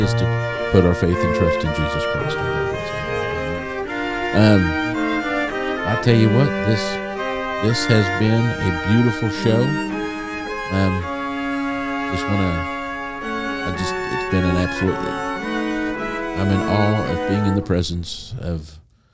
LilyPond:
<<
  \new Staff \with { instrumentName = "violin" } { \time 4/4 \tempo 4 = 109 d''2 c''4 d''4 | dis''2. f''4 | g''4 f''4 dis''4 d''4~ | d''4 dis''4 f''4 g''4~ |
g''4 ais''4 gis''2 | f''1 | fis''4 a''4 gis''4 fis''4~ | fis''4 e''8 fis''2~ fis''8 | }
  \new Staff \with { instrumentName = "trumpet" } { \time 4/4 ais'2 c''4 ais'4~ | ais'4 c''2 ais'4~ | ais'4 c''8 d''8 g'8 a'8 b'4~ | b'4 c''4 ais'2~ |
ais'2 gis'4 c''4 | cis''1~ | cis''2~ cis''8. b'16 a'4 | b'2 cis''4 b'8 a'8 | }
  \new Staff \with { instrumentName = "cello" } { \time 4/4 f'1 | g'4 gis'4. g'8 f'4 | dis'4. d'8 dis'8 f'8 g'4~ | g'2 f'4 dis'4~ |
dis'2. gis'4~ | gis'1 | cis'4 fis'4. f'8 cis'4 | dis'4 e'2 dis'4 | }
  \new Staff \with { instrumentName = "double bass" } { \time 4/4 ais,4 ais4 a4 ais4 | dis4 gis8 ais8 c'4 d'4 | dis'4 a8 b8 c'4 g4~ | g4 c'4 d'4 dis'4~ |
dis'4 g4 gis2 | cis'1 | a8 gis8 fis4 cis'4 fis4 | a4 gis4 a4 b4 | }
>>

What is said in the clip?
is to put our faith and trust in Jesus Christ, our Lord and Savior. Amen. Um, I tell you what, this this has been a beautiful show. Um, just want to, I just it's been an absolute. I'm in awe of being in the presence of